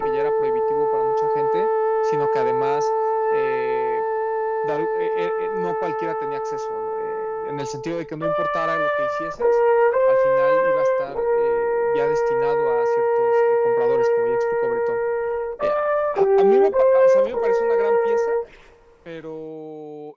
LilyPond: \new Staff \with { instrumentName = "horn" } { \time 4/4 \tempo 4 = 104 a'1~ | a'1~ | a'1~ | a'2~ a'16 d''4.~ d''16~ |
d''16 ais'4 c''2 ais'8.~ | ais'1~ | ais'2. d''4 | g'4 c''4 ais'2 | }